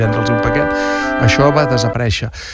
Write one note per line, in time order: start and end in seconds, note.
0.00 0.98 B3
0.00 1.93 D4
0.00 1.93 G4
0.00 1.00 D5
0.98 1.47 C4
0.98 1.93 E5
1.47 1.93 B3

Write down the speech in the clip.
vendre'ls un paquet, això va desaparèixer.